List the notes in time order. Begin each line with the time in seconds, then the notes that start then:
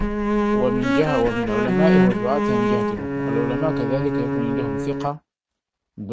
0.00 G#3
0.83 C#4
1.04 C4
1.27 A#3
1.47 G#3
1.68 F#3
2.12 G#3
2.98 C#3